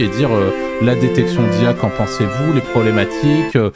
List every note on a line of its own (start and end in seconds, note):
0.00 0.87 C4
0.00 0.87 E4
0.00 0.87 G4
0.00 1.31 C5
0.87 1.75 F3
0.87 1.75 F4
0.87 1.33 A4
1.33 1.75 B4
1.33 1.76 D5
1.75 2.63 C3
1.75 2.63 G4
1.75 3.51 C5
1.75 2.64 E5
2.64 3.51 A3
2.64 3.10 F4
2.64 3.08 F5
3.10 3.51 E4
3.10 3.51 A5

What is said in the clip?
et dire la détection d'IA, qu'en pensez-vous, les problématiques